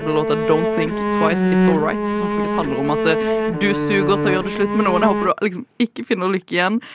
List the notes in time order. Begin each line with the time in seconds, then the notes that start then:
0.00 A3
0.89 G#3
1.31 F#3
1.75 G#3
2.65 A3
3.53 D3
4.41 G#3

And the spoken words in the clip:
låta 'Don't Think Twice It's All Right', som faktisk handler om at eh, du suger til å gjøre det slutt med noen. Jeg håper du liksom ikke finner lykke igjen.